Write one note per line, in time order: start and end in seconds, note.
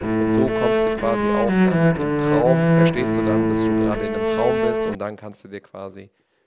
0.02 0.48 A2
0.48 0.97 A3
1.01 1.48 G#3
1.48 1.71 F#3
1.71 1.96 E3
1.97 2.45 D3
2.45 2.94 E3
2.94 3.93 A2
3.94 4.92 A3